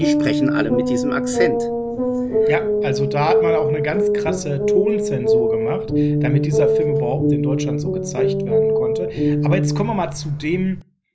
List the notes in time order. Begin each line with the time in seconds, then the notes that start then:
0.00 D4
0.68 B3
1.33 A#3
1.97 B3
2.32 A3
2.60 G#3
3.25 A3
3.92 G#3
4.26 F#3
4.59 G#3
5.23 A3
5.88 D3
6.51 A3
7.18 D3
7.83 F#3
8.16 G3
8.48 A3
9.16 D3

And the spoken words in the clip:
die sprechen alle mit diesem Akzent. Ja, also da hat man auch eine ganz krasse Tonzensur gemacht, damit dieser Film überhaupt in Deutschland so gezeigt werden konnte. Aber jetzt kommen wir mal zu dem,